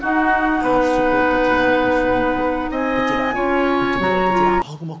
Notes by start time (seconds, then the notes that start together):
0.00 D#4 F#4 F#5
0.61 B3 B4
2.70 C4 D#5 G#5
3.34 C#4 F4 C#5
3.99 F#3 F#4 A#5
4.30 F4